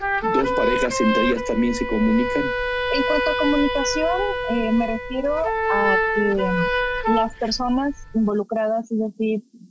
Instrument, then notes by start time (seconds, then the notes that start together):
oboe
0.00 G4
0.21 A4
0.43 B4
0.89 C5
1.35 B4
5.43 A4
6.37 B4
7.03 A4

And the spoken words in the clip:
dos parejas, entre ellas también se comunican. En cuanto a comunicación, eh, me refiero a que las personas involucradas, es decir,